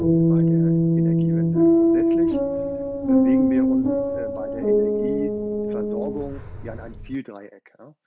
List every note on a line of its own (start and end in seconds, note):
0.00 1.54 E3
1.54 2.30 E4
2.30 3.06 C#4
3.06 3.83 C4
3.85 4.61 C#4
4.61 6.15 G#3